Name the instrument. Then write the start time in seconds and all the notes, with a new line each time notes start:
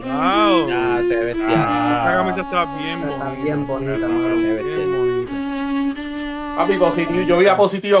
viola
0.02 C4
0.32 E4
0.65 F4
1.33 E4
1.66 D4
1.98 C#4
3.94 E4
4.58 F#4
5.28 C#4
5.95 D4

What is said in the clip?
Wow. Ya, se ve bestial. Esta camisa Ah, está bien Está bonita. bien bonita, mano. Bien bestial. bonita. Papi, positivo. Yo vi a positivo.